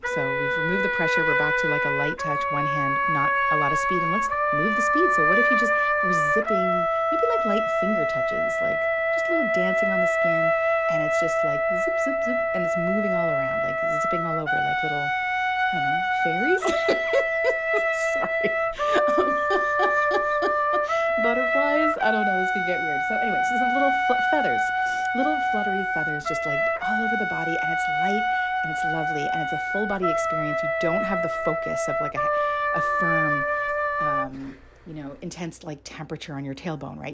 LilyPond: \new Staff \with { instrumentName = "trumpet" } { \time 4/4 \tempo 4 = 56 b'2 cis''2 | d''2 e''2~ | e''1~ | e''4. fis''2 e''8~ |
e''4. d''2 e''8~ | e''8 fis''2.~ fis''8~ | fis''8 e''8 fis''2. | e''2 d''2 | }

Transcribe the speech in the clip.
So we've removed the pressure. We're back to like a light touch, one hand, not a lot of speed. And let's move the speed. So what if you just were zipping, maybe like light finger touches, like just a little dancing on the skin. And it's just like zip, zip, zip. And it's moving all around, like zipping all over, like little, I don't know, fairies. Sorry. Um, butterflies. I don't know. This could get weird. So, anyway, so some little fl- feathers, little fluttery feathers, just like all over the body, and it's light and it's lovely and it's a full body experience. You don't have the focus of like a, a firm, um, you know, intense like temperature on your tailbone, right?